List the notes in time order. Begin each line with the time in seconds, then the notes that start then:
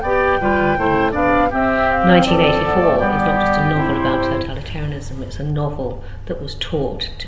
0.00 B3 G4 D5 G5
0.40 G3 F4 B4
0.77 A3 E4 C5
1.11 B3 D4 D5 F5
1.50 C4 G4 E5
1.90 F5
2.25 F3 A4 D5
2.63 B3
2.80 A3
2.99 G3 B3 G4
3.71 C3 E4 C5